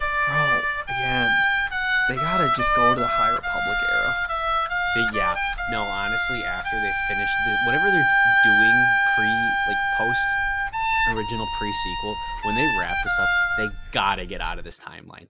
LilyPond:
\new Staff \with { instrumentName = "oboe" } { \time 4/4 \tempo 4 = 140 d''2 g''2 | fis''4 e''4 d''4 e''4 | f''2 e''4 f''4 | d''8 g''8 f''2~ f''8 g''8~ |
g''1~ | g''1~ | g''4 a''4 ais''2~ | ais''4 a''4 g''8 f''4. | }